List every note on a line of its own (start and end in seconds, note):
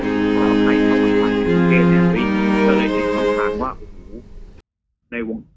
0.00 1.44 G#2
0.00 2.14 C4
0.00 1.44 D#4
0.00 2.14 G#4
1.45 2.16 F3
1.45 2.13 F4
2.13 2.87 G3
2.13 2.86 A#3
2.13 3.56 D#4
2.13 2.86 A#4
2.86 3.58 G#3
2.86 3.61 G#3
2.86 3.58 C5